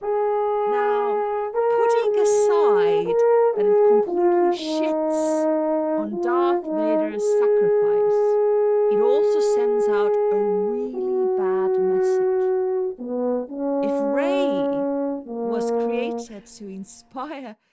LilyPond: \new Staff \with { instrumentName = "horn" } { \time 4/4 \tempo 4 = 118 gis'2. ais'4 | gis'2 ais'4 gis'4 | f'4 dis'2. | f'4 dis'4 gis'2~ |
gis'1~ | gis'4. fis'2~ fis'8~ | fis'4. b4 cis'4.~ | cis'2 ais2 | }